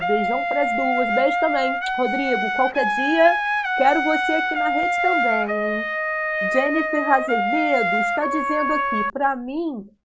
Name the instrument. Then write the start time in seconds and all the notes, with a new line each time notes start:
trumpet
0.00 F5
1.81 F#5
2.74 G#5
3.64 F#5
4.54 F5
5.47 D#5
7.28 F5
8.21 C#5